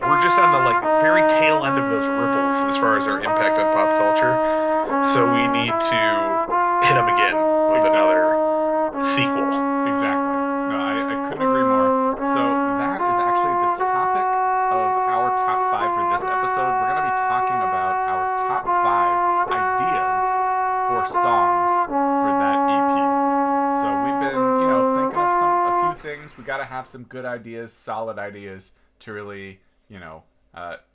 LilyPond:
\new Staff \with { instrumentName = "trombone" } { \time 4/4 \tempo 4 = 74 f'4 dis'4 cis'2 | dis'2 cis'4 e'4 | f'4 dis'2 cis'4~ | cis'2 c'4 cis'4 |
f'4 fis'2~ fis'8 f'8 | fis'2. f'4 | fis'2 f'4 cis'4~ | cis'2 c'4 f'4 | }